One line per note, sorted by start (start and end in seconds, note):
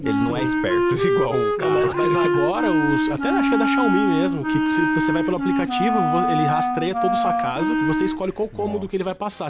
0.00 0.31 C#4
0.34 0.66 D#4
0.66 0.96 F4
0.96 1.28 G4
1.28 1.58 G#4
1.58 1.89 F#4
1.93 2.52 F4
2.52 3.15 D#4
3.16 4.40 C#4
4.40 5.34 D#4
5.34 5.66 C#4
5.66 6.90 B3
6.90 7.53 A#3
7.55 8.17 D#4